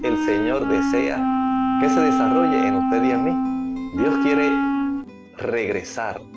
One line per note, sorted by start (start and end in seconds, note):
0.00 0.56 D#4
0.58 1.12 C#4
1.12 3.92 C4
3.92 5.04 C#4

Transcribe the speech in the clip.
el Señor desea que se desarrolle en usted y en mí. Dios quiere regresar